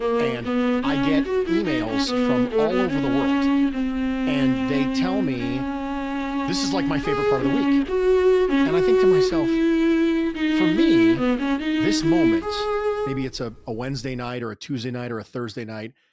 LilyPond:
\new Staff \with { instrumentName = "viola" } { \time 4/4 \tempo 4 = 145 ais4 b4 cis'4 fis'8 e'8 | dis'8 cis'8 b4 a8 b8 cis'4~ | cis'4 c'2.~ | c'4 cis'2.~ |
cis'4 gis'4 cis'4 fis'4~ | fis'8 cis'8 fis'4. e'4.~ | e'4 dis'4 e'4 b8 cis'8 | dis'4 e'4 gis'2 | }